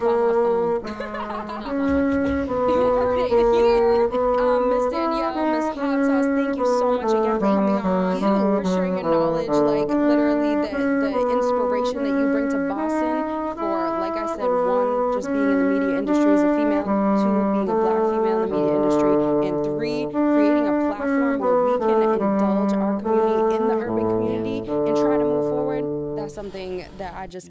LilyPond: \new Staff \with { instrumentName = "bassoon" } { \time 4/4 \tempo 4 = 73 ais4 gis4 cis'4 b4 | ais4 b4 e'8 dis'8 cis'4 | b8 a8 g8 fis8 g8 fis8 e8 d8 | d'4 cis'8 b4 cis'4 dis'8~ |
dis'8 e'4 b4 cis'4 d'8~ | d'8 g4 a4 d4.~ | d8 d'4 cis'8 b8 a8 g4 | a4 a,4 d2 | }